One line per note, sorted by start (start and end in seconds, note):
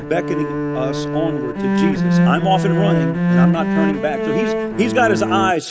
0.00 1.55 D3
1.55 1.94 G3
1.95 2.35 F3
2.38 3.14 E3
3.14 3.53 F3
3.56 3.94 G3
3.94 4.71 A3
4.71 5.50 A2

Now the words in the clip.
beckoning us onward to Jesus. I'm off and running and I'm not turning back. So he's, he's got his eyes